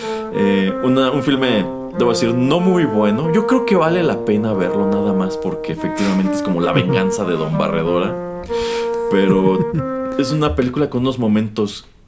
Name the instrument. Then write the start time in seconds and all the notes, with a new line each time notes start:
bassoon
0.00 A3
0.32 A#3
0.65 C4
1.29 C3
1.91 F3
2.57 A3
3.21 A#3
3.83 A#2
4.49 D#3
5.75 D#4
6.22 D4
6.59 C4
6.86 A#3
7.20 G#3
7.51 G3
7.82 F3
8.47 A#3
9.75 C4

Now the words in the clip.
eh, un filme, debo decir, no muy bueno. Yo creo que vale la pena verlo nada más porque efectivamente es como la venganza de Don Barredora. Pero es una película con unos momentos